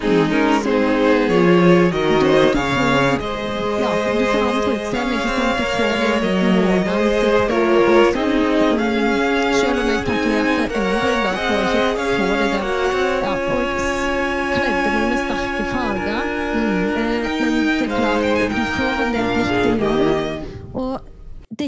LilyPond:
<<
  \new Staff \with { instrumentName = "violin" } { \time 4/4 \tempo 4 = 94 gis'8 ais'8 c''4 cis''4 dis''4 | f''4 dis''2~ dis''8. f''16~ | f''4.~ f''16 dis''2 cis''16~ | cis''8. dis''4 f''4. fis''8 gis''16~ |
gis''8. fis''2 f''4 fis''16~ | fis''8. gis''2.~ gis''16~ | gis''2. g''4 | f''8 g''16 gis''16 g''4 f''4 dis''4 | }
  \new Staff \with { instrumentName = "violin" } { \time 4/4 dis'4 gis'2 ais'8 c''8 | cis''4 c''2~ c''8. cis''16~ | cis''2~ cis''8. c''4 ais'16~ | ais'8. gis'2.~ gis'16~ |
gis'8. cis''4 dis''4 cis''4~ cis''16~ | cis''1~ | cis''8. b'16 ais'2. | c''4 ais'4. gis'8 g'4 | }
  \new Staff \with { instrumentName = "viola" } { \time 4/4 c'8 cis'8 dis'4 f'4 fis'4 | gis'1~ | gis'8. ais'2 gis'4 f'16~ | f'8. dis'4 cis'2 dis'16~ |
dis'8. ais'4 gis'2 fis'16~ | fis'8. f'2.~ f'16~ | f'2. dis'4~ | dis'2 d'4 ais4 | }
  \new Staff \with { instrumentName = "cello" } { \time 4/4 gis2 f4 dis4 | cis4 gis2~ gis8. cis'16~ | cis'16 c'8 ais8 gis8 fis4 gis4 ais16~ | ais8. c'4 cis'2 c'16~ |
c'8. ais4 c'4 cis'4 ais16~ | ais16 c'8 cis'2.~ cis'16~ | cis'4 d'2 dis'4 | gis4 ais4 ais,4 dis4 | }
>>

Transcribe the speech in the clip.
Mm. Så da, da, får du Ja, du forandrer utseendet, ikke sant? Du får litt måneansiktet og sånn. Um, selv om jeg tatoverte øyenbryn da, for å ikke få det der ja, Og jeg kledde meg med sterke farger. Mm. Eh, men det er klart, du får en del blikk, det gjør du. Og det